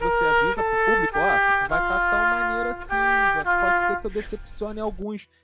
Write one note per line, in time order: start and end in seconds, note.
0.00 0.56 A#4
0.56 1.12 A4
1.12 1.69 G4
1.69 2.84 F4
2.89 3.44 G4
3.44 4.01 F4